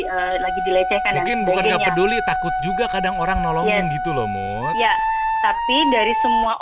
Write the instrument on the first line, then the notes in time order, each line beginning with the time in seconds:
flute
0.00 F#5
4.61 A5
5.53 A#5
5.99 A5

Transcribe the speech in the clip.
eh, lagi dilecehkan Mungkin dan bukan nggak peduli, takut juga kadang orang nolongin Yes. gitu loh, Mut. Ya, tapi dari semua